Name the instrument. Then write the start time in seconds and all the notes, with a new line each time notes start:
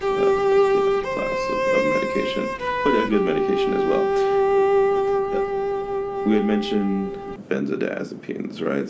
violin
0.00 G4
1.03 C5
2.59 B4
3.10 G4